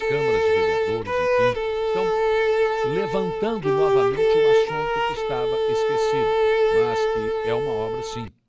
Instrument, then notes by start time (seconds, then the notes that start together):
violin
0.00 A4
1.06 B4
1.54 A4
3.62 G4
4.16 A4
4.67 A#4
5.15 A4